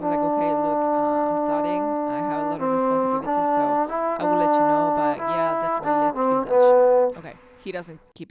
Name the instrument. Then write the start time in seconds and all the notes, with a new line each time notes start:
trombone
0.00 D4
2.58 C4
3.26 D4
3.88 E4
4.20 D4
5.18 E4
5.83 D4
6.14 C4
6.47 B3